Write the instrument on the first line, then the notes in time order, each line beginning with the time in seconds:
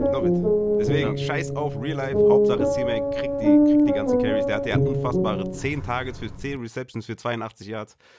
tuba
0.00 C#4
0.21 F3
0.42 G#3
0.86 C#3
2.12 G#3
2.58 C#4
3.44 D4
3.86 C#4
4.06 B3
4.26 C#4
4.74 C#3
5.13 F#3